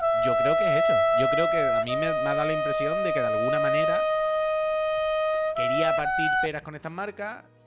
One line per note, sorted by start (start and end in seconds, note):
0.00 1.85 E5
1.86 5.54 D#5
5.54 6.00 E5
6.02 6.46 F#5